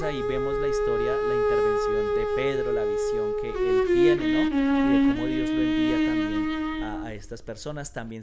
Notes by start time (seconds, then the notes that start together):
0.00 G#4
3.54 F#4
3.86 F4
4.18 D#4
4.50 C#4
5.14 D#4